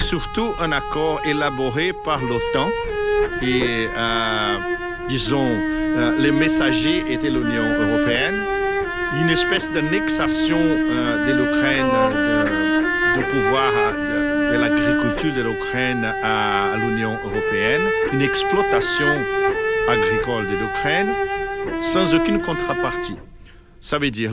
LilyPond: \new Staff \with { instrumentName = "cello" } { \time 4/4 \tempo 4 = 83 gis'2. ais'4 | gis'8 f'16 fis'16 f'2~ f'16 dis'8.~ | dis'2~ dis'16 d'4 g'8.~ | g'16 f'4 dis'2 d'8.~ |
d'16 c'8 d'8 dis'8 f'8 g'8 gis'8 d'8.~ | d'4 g'2. | a'4 g'4 f'8 g'8 a'4 | g'2 e'4 f'4 | }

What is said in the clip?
surtout un accord élaboré par l'OTAN et, euh, disons, euh, les messagers étaient l'Union européenne. Une espèce d'annexation euh, de l'Ukraine de pouvoir de, de l'agriculture de l'Ukraine à, l'Union européenne, une exploitation agricole de l'Ukraine sans aucune contrepartie. Ça veut dire